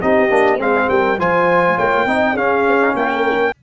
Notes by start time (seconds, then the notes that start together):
0.00 C4 D#4 G4 D#5
0.29 A#3 D4
0.58 G#3 C4 G#4 F5
0.89 G3 A#4 G5
1.18 F3 F4 C5 G#5
1.76 A#3 C#5 G5
2.05 C4 D#4 D#5
2.33 C#4 G#4 F5
2.94 A#3 A#4 G5